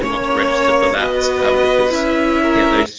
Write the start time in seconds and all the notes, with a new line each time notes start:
0.00 A#3 C#4 C#5
0.94 B3 F#4 B4 D#5
1.90 C#4 E4 E5
2.42 A#4